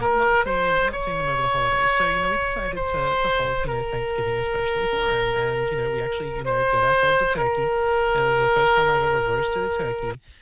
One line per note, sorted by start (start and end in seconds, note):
0.00 0.45 A#4
0.45 0.91 C5
0.92 2.75 C#5
2.75 3.67 C5
3.67 6.44 A#4
6.44 7.36 C5
7.36 10.13 A#4